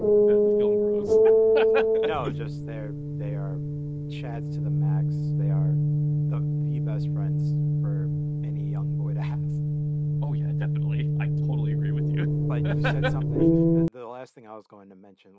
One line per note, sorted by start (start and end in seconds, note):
0.00 1.07 G#3
1.08 2.12 A3
2.12 13.37 D3
13.37 13.88 E3